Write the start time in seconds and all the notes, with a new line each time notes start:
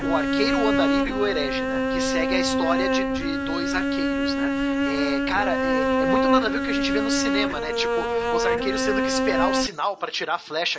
0.00 C#4
1.09 C4
3.20 C#4
5.37 C4
6.43 C#4
7.52 A#3
8.59 C4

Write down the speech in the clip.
O arqueiro, o andarilho e o herege, né? Que segue a história de, de dois arqueiros, né? É, cara, é, é muito nada a ver o que a gente vê no cinema, né? Tipo, os arqueiros tendo que esperar o sinal pra tirar a flecha.